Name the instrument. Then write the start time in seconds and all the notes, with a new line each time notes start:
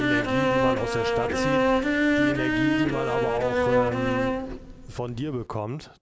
cello
0.00 D4
0.24 C4
0.77 A#3
1.32 C4
1.83 D4
2.35 D#4
2.89 A#3
3.41 B3
3.92 C4